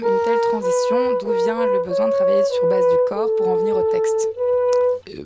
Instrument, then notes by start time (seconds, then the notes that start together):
horn
0.01 A#4
0.61 B4
1.25 A#4
1.55 B4
1.88 C#5
2.50 B4
3.12 A4
4.36 B4